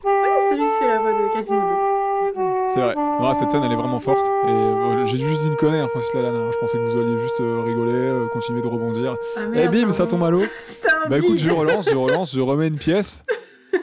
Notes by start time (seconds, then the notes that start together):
0.03 G4
0.56 A4
1.46 G4
2.32 F#4
2.90 D4
4.02 G4
5.17 A#4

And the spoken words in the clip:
C'est lui qui fait la voix de Quasimodo. Ouais. C'est vrai. Non, cette scène, elle est vraiment forte. Et euh, j'ai juste dit une connerie, hein, Francis Lalanne. hein. Je pensais que vous alliez juste euh, rigoler, euh, continuer de rebondir. Ah, Et merde, bim, ça tombe à l'eau. C'était un Bah écoute, je relance, je relance, je remets une pièce.